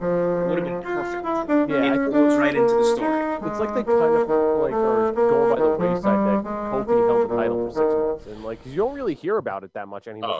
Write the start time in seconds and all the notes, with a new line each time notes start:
0.00 F3
0.83 F4
1.23 E4
1.48 D4
1.68 C#4
2.11 D4
2.54 A#3
3.00 D#4
3.40 G#3
3.86 A#3
4.26 D#3
4.70 A3
5.14 A#3
5.57 D#3
5.78 F3
6.03 G3
6.43 G#3
6.86 A#3
7.27 A#2
7.74 D#3